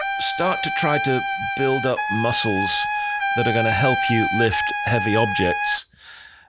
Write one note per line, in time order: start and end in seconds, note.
0.00 1.91 G5
1.96 3.20 G#5
3.20 4.48 G5
4.50 5.78 G#5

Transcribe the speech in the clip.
start to try to build up muscles that are going to help you lift heavy objects,